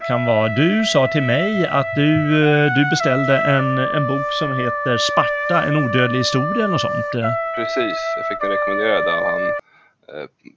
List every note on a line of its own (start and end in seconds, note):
0.00 2.40 E5
2.41 2.99 F#5
2.99 3.58 E5
3.58 7.18 D5
7.22 8.40 E5
8.40 9.59 D5